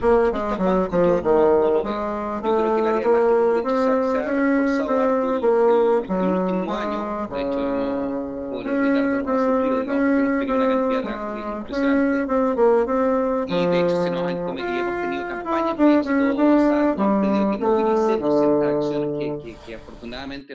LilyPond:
\new Staff \with { instrumentName = "bassoon" } { \time 4/4 \tempo 4 = 99 ais8 gis8 fis8 f8 dis4 gis4 | a4 ais4 c'4 cis'4 | c'4 ais4 fis4 gis4 | cis2~ cis16 cis'4 c'8.~ |
c'16 cis'4 c'4 gis4 cis'8.~ | cis'16 c'8 ais8 c'4 f4.~ f16 | f'4. e'8 d'8 cis'8 d'4 | g4 a4 d2 | }